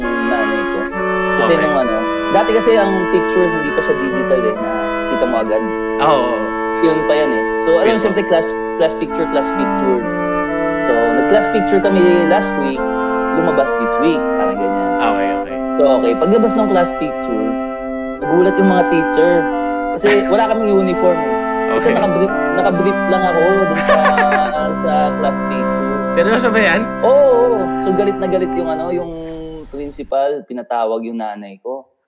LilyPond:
<<
  \new Staff \with { instrumentName = "flute" } { \time 4/4 \tempo 4 = 66 cis''4 d''2 cis''4~ | cis''8 d''8 e''4 cis''2~ | cis''2 a'4 d''8 e''8 | f''4 ais'4 c''4 d''8 dis''8 |
f''4 e''2. | g''4. f''8 e''2 | d''8 e''16 f''16 d''2 c''4~ | c''2 g'2 | }
  \new Staff \with { instrumentName = "oboe" } { \time 4/4 gis'4 a'4 b'4 a'4~ | a'4 b'4 a'2~ | a'2 e'4 a'4~ | a'4 g'4 f'2 |
g'1~ | g'2. a'4~ | a'8 f'8 g'4. f'8 e'4~ | e'1 | }
  \new Staff \with { instrumentName = "clarinet" } { \time 4/4 f'4 fis'4 e'2 | fis'4 e'2.~ | e'2 cis'4 d'4~ | d'2 c'4 ais8 c'8 |
d'4 c'2. | d'2 c'2~ | c'2 b4 g4~ | g2 c'2 | }
  \new Staff \with { instrumentName = "bassoon" } { \time 4/4 cis'4 fis4 gis4 a4 | gis8 fis8 gis4 a2~ | a2~ a8 g8 f8 e8 | d4 g4 a4 ais4 |
b4 c'2. | b2 c'4 a4 | f8 d8 g8 f8 g4 c4~ | c1 | }
>>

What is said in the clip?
nanay ko. Kasi Okay. nung ano, dati kasi ang picture hindi pa siya digital eh na kita mo agad. Oo. oo. Film pa yan eh. So alam mo siyempre class class picture, class picture. So nag-class picture kami last week, lumabas this week, parang ganyan. Okay, okay. So, okay. Paglabas ng class picture, nagulat yung mga teacher. Kasi wala kaming uniform eh. Okay. Ito naka-brief, naka-brief lang ako dun sa sa class picture. Seryoso ba yan? Oo, oo. So galit na galit yung ano, yung principal, pinatawag yung nanay ko.